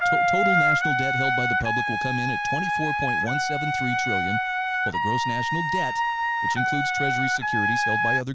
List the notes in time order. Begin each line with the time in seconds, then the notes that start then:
0.00 F5
0.80 F#5
1.64 G#5
3.27 F#5
4.92 A#5
6.56 F#5
7.40 G#5